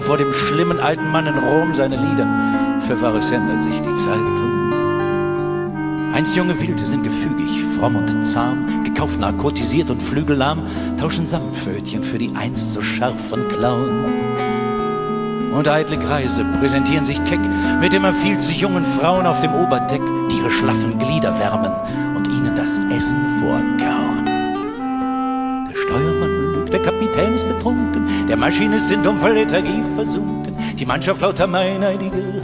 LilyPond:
\new Staff \with { instrumentName = "clarinet" } { \time 4/4 \tempo 4 = 63 gis'4 dis'4 cis'4 dis'4 | f'2 dis'4 d'4~ | d'2. dis'4~ | dis'2 gis'2~ |
gis'4 cis'4 d'4. cis'8 | b4 e'4 a4 d'4~ | d'2 c'4 g'4 | a'4 d'2. | }